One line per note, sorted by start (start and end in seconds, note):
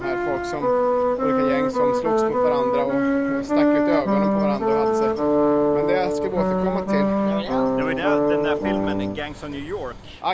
0.00 0.57 F4
0.60 1.17 B3
1.17 1.72 C4
1.72 2.01 B3
2.03 2.31 A3
2.31 2.86 B3
2.86 3.43 C#4
3.48 4.04 D4
4.04 4.58 G3
4.58 5.15 A3
5.16 6.30 D3
6.35 6.85 F#3
6.85 7.42 G3
7.45 8.01 C3
8.01 8.58 D3
8.59 9.17 G2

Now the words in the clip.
här. Folk som olika gäng som slogs mot varandra och stack ut ögonen på varandra och hade sig. Men det ska vi återkomma till. Det var ju det den där filmen Gangs of New York Ja,